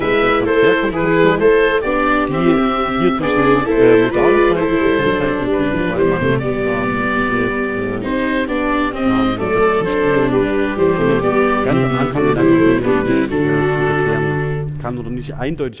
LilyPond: <<
  \new Staff \with { instrumentName = "oboe" } { \time 4/4 \tempo 4 = 131 e''4 c''4 b'4 c''4 | d''4 e''2 d''4 | c''4 d''4 c''2 | b'4 c''4 d''2~ |
d''4. c''4 d''4 dis''8~ | dis''8 d''4 c''4 b'4 c''8~ | c''8 d''4 e''4 d''8 c''4 | b'4 a'2. | }
  \new Staff \with { instrumentName = "viola" } { \time 4/4 b'4 a'4 gis'4 a'4 | g'2. gis'4 | a'4 b'4 a'2 | g'1~ |
g'1~ | g'8 a'2 g'4.~ | g'2~ g'8 fis'8 e'4 | d'8 e'8 fis'2. | }
  \new Staff \with { instrumentName = "viola" } { \time 4/4 e'1 | d'4 c'2 d'4 | e'4 f'4 e'4 d'4~ | d'4 g8 a8 b2~ |
b4. dis'4 d'4 c'8~ | c'8 a4 d'2 g8 | a8 b4 c'8 b8 a8 g8 a8 | b8 c'8 d'2. | }
  \new Staff \with { instrumentName = "tuba" } { \time 4/4 gis4 a4 e4 a4 | b4 c'2 b4 | a4 gis4 a8 g8 fis4 | g8 f8 e8 c8 g2~ |
g4. c'4 b4 c'8~ | c'8 fis2 g4 e8~ | e8 g4 c4 d8 e8 fis8 | g4 d2. | }
>>